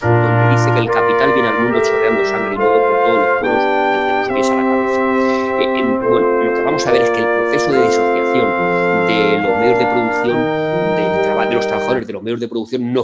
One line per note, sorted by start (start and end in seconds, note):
0.01 0.84 A#2
0.01 0.87 D4
0.01 0.85 F4
0.01 0.86 A#4
0.84 1.70 A#3
0.84 1.67 F4
0.84 2.57 A#4
0.84 1.71 D5
1.67 2.14 A3
1.67 2.53 G4
1.67 2.57 E5
2.14 2.56 G3
2.55 3.40 A3
2.55 3.40 F4
2.55 3.41 C5
2.55 3.43 F5
3.40 4.26 B3
3.40 4.29 D4
3.40 5.99 G4
3.40 4.29 G5
4.28 5.99 C4
4.28 6.86 C4
4.28 6.00 E5
5.99 6.85 A3
5.99 8.56 F4
5.99 6.86 C5
6.85 7.71 A#3
6.85 7.72 D5
7.71 8.57 A3
7.71 9.43 C4
7.71 10.27 F5
8.57 9.42 F3
8.57 9.42 A4
9.43 10.29 A#3
9.43 10.29 D4
9.43 11.99 A#4
10.27 10.71 D#3
10.27 11.99 D#4
10.27 11.98 G5
10.71 11.13 F3
11.13 11.98 G3